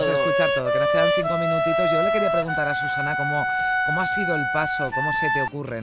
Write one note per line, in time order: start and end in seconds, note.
0.00 0.61 C#5
0.64 1.23 D5
1.23 2.44 E5
2.47 4.89 F#5
4.90 5.48 A5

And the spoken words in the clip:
todo. escuchar todo, que nos quedan cinco minutitos. Yo le quería preguntar a Susana cómo, cómo ha sido el paso, cómo se te ocurre,